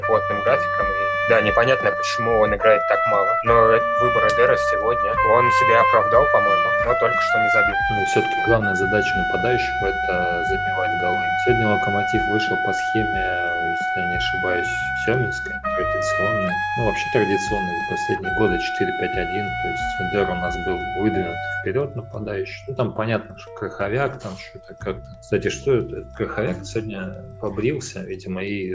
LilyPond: \new Staff \with { instrumentName = "trumpet" } { \time 4/4 \tempo 4 = 70 d''2. e''4 | d''2 c''4 d''4 | e''8 f''8 g''4 fis''2~ | fis''1~ |
fis''2~ fis''16 dis''4 gis''8.~ | gis''4~ gis''16 fis''2~ fis''8.~ | fis''4~ fis''16 e''2~ e''8.~ | e''1 | }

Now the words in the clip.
плотным графиком. И да, непонятно, почему он играет так мало. Но выбор Эдера сегодня, он себя оправдал, по-моему, но только что не забил. Ну, все-таки главная задача нападающего— это забивать голы. Сегодня Локомотив вышел по схеме, если я не ошибаюсь, Семинской, традиционной. Ну, вообще традиционной за последние годы 4-5-1. То есть Эдер у нас был выдвинут вперед нападающий. Ну, там понятно, что Краховяк там что-то как-то. Кстати, что это? Краховяк сегодня побрился, видимо, и